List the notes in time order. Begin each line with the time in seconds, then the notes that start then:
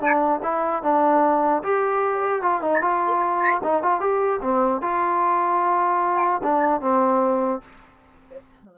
0.00 D4
0.42 E4
0.82 D4
1.63 G4
2.41 F4
2.61 D#4
2.81 F4
3.63 D#4
3.82 F4
4.00 G4
4.41 C4
4.81 F4
6.43 D4
6.81 C4